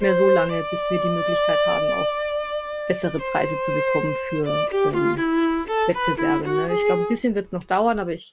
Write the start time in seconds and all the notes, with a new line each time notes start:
0.00 C5
0.49 D5
3.18 C5
4.45 D5
4.71 G4
4.93 F4
5.17 E4
5.67 A4
5.94 B4
6.17 E4
6.45 F#4
6.68 G#4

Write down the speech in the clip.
mehr so lange, bis wir die Möglichkeit haben, auch bessere Preise zu bekommen für ähm, Wettbewerbe. Ne? Ich glaube, ein bisschen wird es noch dauern, aber ich